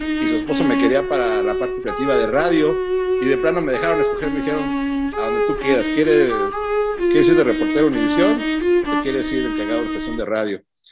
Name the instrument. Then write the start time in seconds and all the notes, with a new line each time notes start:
viola
0.00 D#4
0.48 C#4
0.91 F#4
1.87 G#4
2.34 F#4
3.72 G#4
4.20 C#4
5.12 G#4
5.60 C#4
5.78 D#4
6.05 F4
6.29 G4
6.51 G#4
6.98 F4
7.43 D#4
7.93 D4
8.38 D#4
8.60 F4
8.85 D4
9.05 D#4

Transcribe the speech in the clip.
y su esposo me quería para la parte creativa de radio, y de plano me dejaron escoger, me dijeron, a donde tú quieras, ¿quieres, ¿quieres ir de reportero Univisión o te quieres ir de encargado de estación de radio?